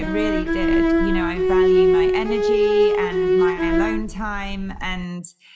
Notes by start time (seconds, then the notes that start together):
0.00 D#4
0.45 E4
1.35 F#4
2.25 G#4
3.11 F#4
3.57 E4